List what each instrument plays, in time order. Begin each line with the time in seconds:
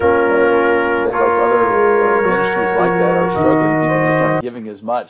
0.00 tuba A#3, trombone C#4, horn F4, trumpet A#4
1.11 trombone F4, horn A#4, trumpet C#5
1.69 tuba G#3
2.22 tuba F#3, trombone F#4
2.77 tuba F3
3.34 tuba D#3, trumpet D#5
3.88 horn C5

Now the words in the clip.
uh, they, like other uh, ministries like that, are struggling. People just aren't giving as much.